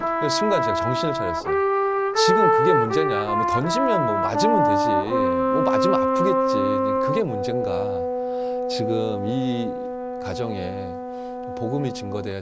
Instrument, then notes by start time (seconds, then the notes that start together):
trombone
0.00 E4
1.46 G4
2.14 A4
2.89 G4
3.25 F4
3.62 E4
4.32 D4
5.08 C4
7.23 B3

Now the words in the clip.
순간 제가 정신을 차렸어요. 지금 그게 문제냐. 뭐 던지면 뭐 맞으면 되지. 뭐 맞으면 아프겠지. 그게 문제인가. 지금 이 가정에 복음이 증거돼야